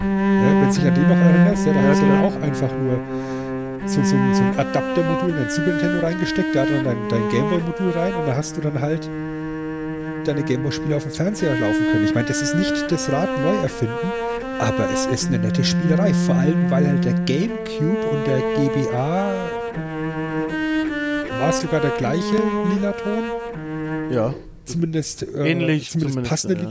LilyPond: \new Staff \with { instrumentName = "cello" } { \time 4/4 \tempo 4 = 79 g4 f4 g4 c4~ | c4 g4 c'4 d'4 | dis'4 gis4 ais4 dis4~ | dis2. dis'4 |
d'4 c'4 ais4 c'4 | f2. a4~ | a4 ais4 dis4 dis'8 d'8 | c'8 ais8 gis4 ais4 dis4 | }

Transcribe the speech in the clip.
ja. Wenn sich an den noch erinnerst, ja, da Ja, hast du dann auch einfach nur so, so, ein, so ein Adaptermodul in dein Super Nintendo reingesteckt, da dann dein, dein Gameboy-Modul rein und da hast du dann halt deine Gameboy-Spiele auf dem Fernseher laufen können. Ich meine, das ist nicht das Rad neu erfinden, aber es ist eine nette Spielerei. Vor allem, weil halt der GameCube und der GBA war es sogar der gleiche lila Ton? Ja. Zumindest, äh, Ähnlich zumindest, zumindest, passende ja.